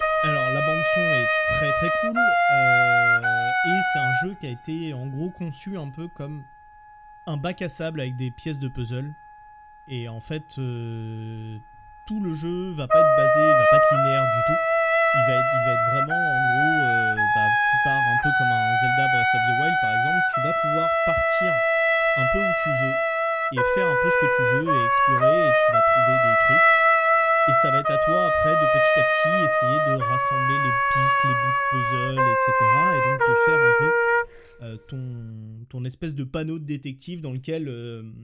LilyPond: \new Staff \with { instrumentName = "trumpet" } { \time 4/4 \tempo 4 = 56 dis''2 f''4 fis''4 | gis''1~ | gis''1 | dis''4 e''2 fis''4 |
gis''4 fis''2 e''4~ | e''2 b'4 cis''8 dis''8 | e''2 dis''2 | cis''2 c''4 ais'4 | }